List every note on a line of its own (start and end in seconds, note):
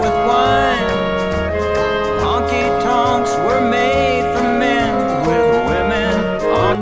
0.00 0.77 G#3
0.00 0.76 G#4
0.00 1.52 C#5
0.00 0.75 F5
0.76 1.52 F#3
0.76 1.50 A#4
0.76 2.26 D#5
1.50 2.26 G#3
1.50 5.25 G#4
1.50 2.27 C5
2.26 4.51 C#3
2.26 6.39 C#5
2.26 6.00 F5
4.51 4.88 C#4
4.90 5.24 C4
5.24 5.61 A#3
5.24 6.39 A#4
5.65 6.02 G#3
6.00 6.40 F#3
6.00 6.75 D#5
6.39 6.75 D#3
6.39 6.58 G#4
6.39 6.75 C5
6.59 6.75 F#4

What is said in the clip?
with wine. Honky tonks were made for men with women on